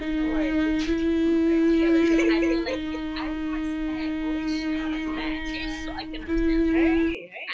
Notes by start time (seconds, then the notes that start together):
0.00 D#4
0.87 E4
2.68 D#4
6.27 E4